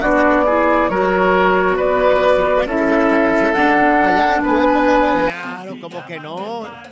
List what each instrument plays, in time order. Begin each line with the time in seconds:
0.00 bassoon B3, clarinet D4, oboe F#4, flute D5
0.45 clarinet E4, oboe G#4
0.88 bassoon F#3, clarinet F#4, oboe A#4, flute C#5
1.76 bassoon B3, oboe B4, flute D5
2.65 bassoon C#4, clarinet E4, oboe A4, flute E5
3.53 clarinet D4, bassoon D4, flute F#5
4.42 bassoon B3, oboe B4, flute G#5